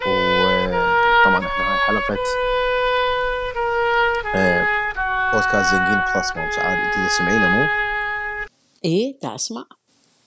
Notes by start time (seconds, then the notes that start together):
0.00 B4
0.71 A#4
1.41 C#5
2.14 B4
3.55 A#4
4.24 G#4
4.95 F#4
6.35 G#4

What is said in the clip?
وطبعا إحنا هاي حلقة آه بودكاست زنقين بلس مام سعاد أنت إذا تسمعينه مو؟ إيه دا أسمع.